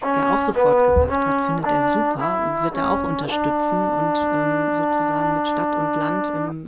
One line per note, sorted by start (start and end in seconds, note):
0.02 0.54 C#4
0.54 1.08 B3
1.08 1.62 C#4
1.64 2.18 D4
2.19 2.73 E4
2.73 3.27 C#4
3.30 6.52 D4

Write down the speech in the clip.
der auch sofort gesagt hat, findet er super, wird er auch unterstützen und ähm, sozusagen mit Stadt und Land im,